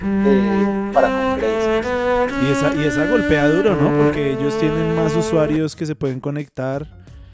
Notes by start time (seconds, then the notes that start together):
0.01 G3
0.93 C4
1.41 A3
1.83 B3
2.29 C#4
2.75 D4
3.67 D3
4.14 A3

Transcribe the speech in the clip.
eh, para conferencias. Y esa, y esa golpea duro, ¿no? Porque ellos tienen más usuarios que se pueden conectar